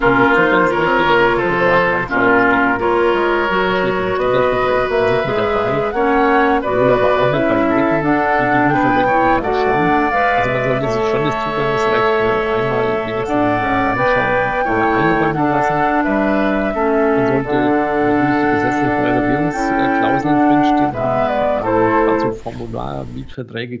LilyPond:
<<
  \new Staff \with { instrumentName = "flute" } { \time 4/4 \tempo 4 = 86 ais'8 c''8 cis''4 c''4 ais'4 | cis''2 dis''4 e''4~ | e''8 fis''4 d''4 e''4 fis''8~ | fis''8 g''4 fis''4 f''8 e''4~ |
e''2. fis''4 | g''2 fis''4 e''4~ | e''4 fis''2. | g''4 fis''4 e''8 d''8 c''4 | }
  \new Staff \with { instrumentName = "oboe" } { \time 4/4 f'4 ais'4 a'4 f'4 | ais'2 b'2~ | b'8 cis''4 b'4. a'4~ | a'8 b'8 cis''8 d''2 cis''8~ |
cis''2. d''4~ | d''4 cis''4 a'4 b'4 | a'1~ | a'2 b'4 a'4 | }
  \new Staff \with { instrumentName = "clarinet" } { \time 4/4 cis'8 dis'8 f'2 cis'4 | f'4 fis'2~ fis'8 gis'8~ | gis'8 cis'4 fis'4 e'4 d'8~ | d'4 e'8 fis'8 d'8 b'4 a'8~ |
a'1 | b'4 e'4 d'2 | cis'4 d'2. | e'4 d'4 b4 e'4 | }
  \new Staff \with { instrumentName = "bassoon" } { \time 4/4 ais4~ ais16 c'16 ais8 f4 ais,4 | ais8 gis8 fis4 b4 ais8 gis8~ | gis8 ais4 b4 cis'4 d'8~ | d'8 b4 a4 gis4 a8~ |
a2. d'8 cis'8 | b4 a4 d'4 g4 | a4 d2 d'4 | cis'4 d'4 gis4 a4 | }
>>